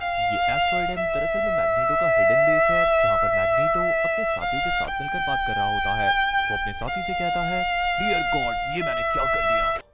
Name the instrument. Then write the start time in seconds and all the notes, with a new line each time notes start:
violin
0.00 F5
0.96 E5
4.40 F5
4.86 G5
6.87 F5
8.80 E5